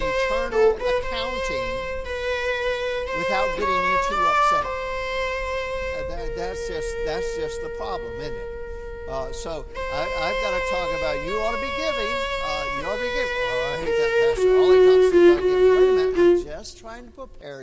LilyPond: \new Staff \with { instrumentName = "viola" } { \time 4/4 \tempo 4 = 117 c''4 a'8 b'8 c''2 | b'2 c''4 cis''4 | d''4 c''2. | ais'1~ |
ais'2. c''4~ | c''2 cis''2~ | cis''4 b'2 ais'4 | fis'4. f'8 fis'4. f'8 | }